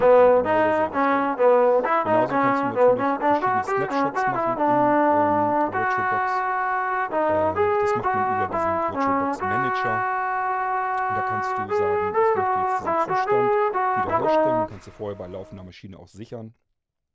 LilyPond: \new Staff \with { instrumentName = "trombone" } { \time 4/4 \tempo 4 = 131 b4 dis'4 cis'4 b4 | e'8 dis'8 cis'4 b8 cis'8 d'8 fis'8 | g'8 cis'8 fis'8 e'8 d'2~ | d'8 fis'2. dis'8~ |
dis'8 gis'4 fis'4 e'4 cis'8~ | cis'8 fis'2.~ fis'8~ | fis'4. gis'4 a'8 fis'4 | e'8 fis'8 gis'4 fis'8. e'16 dis'4 | }